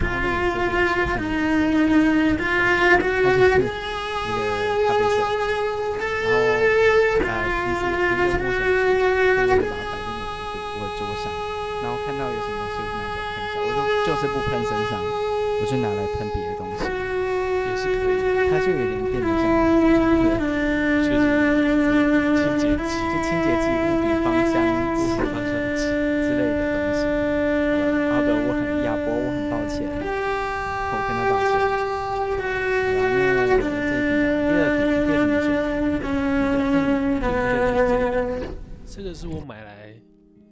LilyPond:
\new Staff \with { instrumentName = "cello" } { \time 4/4 \tempo 4 = 50 f'4 dis'4 f'8 fis'8 gis'4~ | gis'4 a'4 f'4 fis'4 | gis'1~ | gis'2 fis'2 |
e'4 d'2 e'4~ | e'4 d'2.~ | d'4 g'2 fis'4 | d'2 cis'4 b4 | }